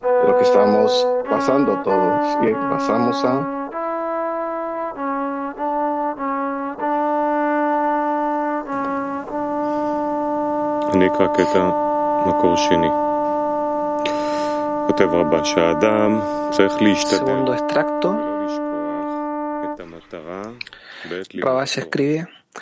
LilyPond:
\new Staff \with { instrumentName = "trombone" } { \time 4/4 \tempo 4 = 97 b2 cis'4 d'4 | cis'2 e'2 | cis'4 d'4 cis'4 d'4~ | d'2 cis'4 d'4~ |
d'1~ | d'1~ | d'1~ | d'1 | }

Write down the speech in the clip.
de lo que estamos pasando todos. Y pasamos a Segundo extracto. Rabash escribe,